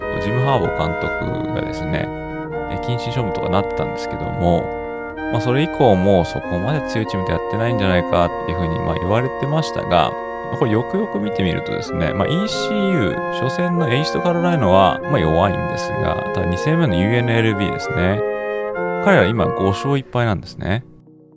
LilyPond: <<
  \new Staff \with { instrumentName = "trumpet" } { \time 4/4 \tempo 4 = 96 dis''4 f''4 fis''2 | f''1~ | f''16 g''2 gis''4 ais''8.~ | ais''1~ |
ais''2 f''4 e''4 | f''4 gis''4 g''2 | gis''2. g''4 | f''4 dis''4 f''4 cis''4 | }
  \new Staff \with { instrumentName = "horn" } { \time 4/4 b'2 ais'2~ | ais'1~ | ais'2~ ais'16 c''4 ais'8.~ | ais'16 c''4 cis''2~ cis''8.~ |
cis''2. c''4~ | c''2 cis''4 c''4~ | c''2.~ c''8 ais'8 | gis'8 ais'8 c''2 ais'4 | }
  \new Staff \with { instrumentName = "trombone" } { \time 4/4 dis'1 | d'1~ | d'16 dis'2. f'8.~ | f'1~ |
f'2 ais'4 g'4 | c'4 f'2 e'4 | f'2. dis'4 | f'8 g'8 gis'4 a'4 f'4 | }
  \new Staff \with { instrumentName = "tuba" } { \time 4/4 gis2 dis2 | ais1~ | ais16 dis'4 cis'4 c'4 cis'8.~ | cis'16 c'4 ais2~ ais8.~ |
ais2. c'8 ais8 | gis8 g8 f4 ais4 c'4 | f4. g8 gis8 ais8 c'4 | cis'4 gis4 f4 ais4 | }
>>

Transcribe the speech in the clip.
ジム・ハーボー監督がですね、謹慎処分とかなってたんですけども、まあ、それ以降もそこまで強いチームでやってないんじゃないかっていうふうにま言われてましたが、これよくよく見てみるとですね、まあ、ECU、初戦のエイストカロライナは、まあ、弱いんですが、ただ2戦目の UNLB ですね。彼ら今5勝1敗なんですね。